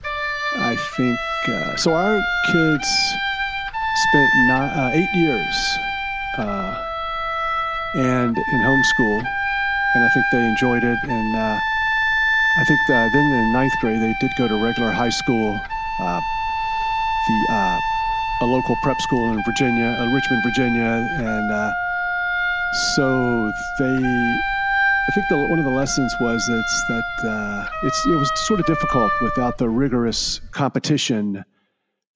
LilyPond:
\new Staff \with { instrumentName = "oboe" } { \time 4/4 \tempo 4 = 65 d''4 e''4 f''4 g''4 | a''4 g''2 e''4~ | e''4 a''4 g''2 | a''2. g''4~ |
g''4 a''2.~ | a''4 g''2 f''4~ | f''2 g''2 | f''2 dis''4 d''4 | }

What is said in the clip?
I think uh, so. Our kids spent not, uh, eight years uh, and in homeschool, and I think they enjoyed it. And uh, I think the, then in ninth grade they did go to regular high school, uh, the uh, a local prep school in Virginia, Richmond, Virginia, and so they think the, one of the lessons was it's that uh, it's it was sort of difficult without the rigorous competition,